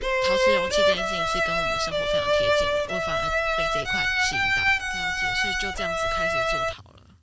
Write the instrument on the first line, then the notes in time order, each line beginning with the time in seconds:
violin
0.02 C5
0.70 D5
0.96 E5
1.91 D5
2.88 E5
3.84 F#5
4.32 G5
4.79 F#5
5.77 E5